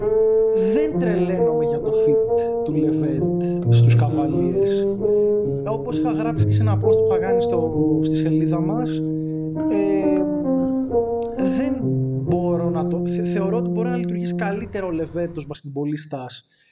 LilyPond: \new Staff \with { instrumentName = "tuba" } { \time 4/4 \tempo 4 = 132 a2 f4 ais4 | a4 ais4 dis4 f4 | ais,4 dis8 f8 g4 gis4 | cis4 dis4 gis,4 a4 |
ais4 dis2.~ | dis4 dis'4 d'4 c'4 | ais4 c'4 c4 f4~ | f1 | }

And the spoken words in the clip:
Δεν τρελαίνομαι για το fit του Levert στους Cavaliers. Όπως είχα γράψει και σε ένα post που είχα κάνει στο, στη σελίδα μας, ε, δεν μπορώ να το... θε- θεωρώ ότι μπορεί να λειτουργήσει καλύτερο ο Levert ως μπασκετμπολίστας